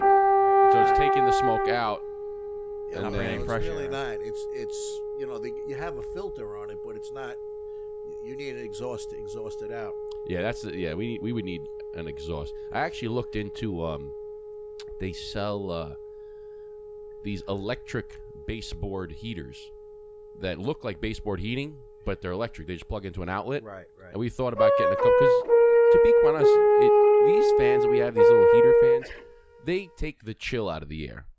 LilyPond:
\new Staff \with { instrumentName = "horn" } { \time 4/4 \tempo 4 = 66 g'2 gis'2~ | gis'1~ | gis'1~ | gis'1~ |
gis'1~ | gis'1~ | gis'2. cis''8 b'8 | ais'4 gis'2 ais'4 | }